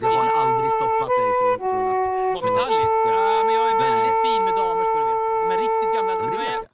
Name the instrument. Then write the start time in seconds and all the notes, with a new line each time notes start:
saxophone
0.01 A4
1.06 B4
1.57 F#4
2.40 B4
2.65 A4